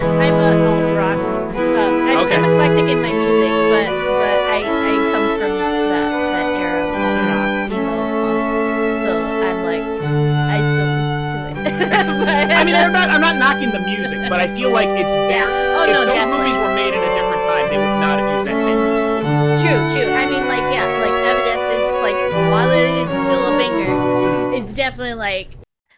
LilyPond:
<<
  \new Staff \with { instrumentName = "violin" } { \time 4/4 \tempo 4 = 78 e'2 b'2 | cis''4 d''4 e''4 fis''4~ | fis''4 g''4 e''2~ | e''4 fis''2 g''4~ |
g''2. d''4 | g''4 e''4 d''2 | e''4 fis''2 e''4 | d''8 cis''8 d''4 cis''4 b'4 | }
  \new Staff \with { instrumentName = "violin" } { \time 4/4 b2 e'4 gis'4 | a'4 b'4 a'2 | b'2 a'2~ | a'2. b'4~ |
b'1 | d''4 c''2 b'4 | a'2~ a'8 b'8 cis''4 | b'2 ais'4 fis'4 | }
  \new Staff \with { instrumentName = "saxophone" } { \time 4/4 gis4. a8 b4 e'4~ | e'4 fis'4 e'4 d'4~ | d'2 cis'2~ | cis'4 d'2.~ |
d'2. g'4~ | g'2 a'4 g'4 | cis'4 d'8 e'8 fis'2~ | fis'4 g'8 e'8 cis'8 d'16 e'16 d'4 | }
  \new Staff \with { instrumentName = "double bass" } { \time 4/4 e4. fis8 gis4 e4 | a4 b4 cis'4 d'4 | b4 g4 a2~ | a4 d2 g4~ |
g1 | b4 c'4 fis4 g4 | a4 d4 d'4 ais4 | b4 e4 fis4 b,4 | }
>>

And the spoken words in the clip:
I'm a alt rock. Uh, I'm, Okay. I'm eclectic in my music, but but I I come from that that era of alt Mhm. rock, emo, punk. So I'm like, I still listen to it. but, I mean, I'm not I'm not knocking the music, but I feel like it's yeah. very. Oh if no, those definitely. movies were made in a different time, they would not have used that same music. True, true. I mean, like, yeah, like Evanescence, like while it is still a banger, Mhm. it's definitely like